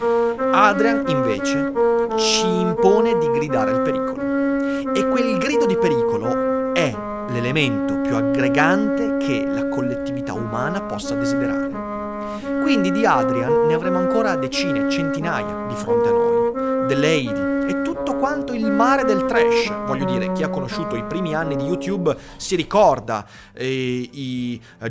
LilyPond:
\new Staff \with { instrumentName = "bassoon" } { \time 4/4 \tempo 4 = 87 ais8 c'8 cis'8 c'8 cis'8 ais8 a4 | ais4 c'4 cis'4 c'4 | ais4 c'4 gis4 cis'4~ | cis'2. gis4 |
cis'4 gis4 cis'4 c'8 ais8 | c'4 cis'4 gis4 ais4 | c'4 cis'4 cis4 cis'8 c'8 | ais8 gis8 fis4 gis4 cis4 | }